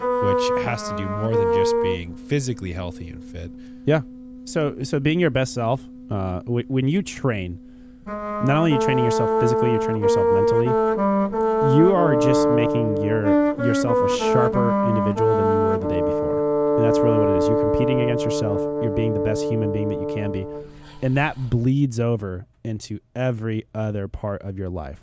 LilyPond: \new Staff \with { instrumentName = "bassoon" } { \time 4/4 \tempo 4 = 93 b4 gis4 ais4 b4~ | b1~ | b1~ | b8 gis4 a2 ais8~ |
ais8 a8 g8 a4 d4.~ | d8 d'8 cis'8 b8 a8 g4 a8~ | a8 d2.~ d8~ | d1 | }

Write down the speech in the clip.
which has to do more than just being physically healthy and fit. Yeah. So, so being your best self, uh, w- when you train, not only are you training yourself physically, you're training yourself mentally. You are just making your yourself a sharper individual than you were the day before, and that's really what it is. You're competing against yourself. You're being the best human being that you can be, and that bleeds over into every other part of your life.